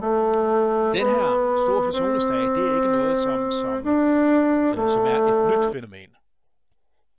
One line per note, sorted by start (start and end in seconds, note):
0.00 0.95 A3
0.98 1.92 B3
1.92 3.82 C4
3.83 4.76 D4
4.76 5.71 A3